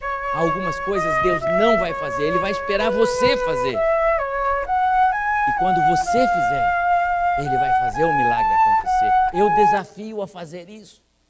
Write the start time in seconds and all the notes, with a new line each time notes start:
0.01 C#5
0.93 D#5
1.40 E5
1.87 C#5
2.78 B4
3.73 E5
4.18 C#5
4.66 F#5
5.12 G#5
5.57 F#5
6.05 F5
7.44 F#5
7.93 G#5
8.35 A5
8.84 F#5
9.33 G#5